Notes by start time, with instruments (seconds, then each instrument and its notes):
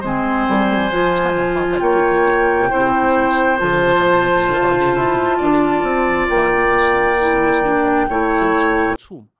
0.00 bassoon G#3, clarinet C4, oboe C5, flute G#5
0.48 bassoon G3
0.91 bassoon F3, clarinet F4
1.79 bassoon A#3, oboe C#5, flute G5
2.69 bassoon C4, clarinet E4, oboe C5
3.58 bassoon F3, clarinet F4, flute A5
4.50 bassoon F4
4.95 bassoon E4
5.37 bassoon D4, oboe D5
5.82 bassoon C4
6.29 bassoon A#3, flute G5
7.19 clarinet E4
7.63 clarinet D4
8.09 bassoon A3, clarinet E4, oboe C#5